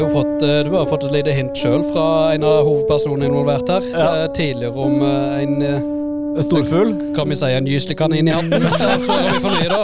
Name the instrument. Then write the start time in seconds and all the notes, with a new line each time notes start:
tuba
0.00 D4
0.82 C#4
1.59 D4
2.40 A3
3.20 B3
3.99 C#4
4.81 D4
7.21 F#3
8.00 E3
8.79 B3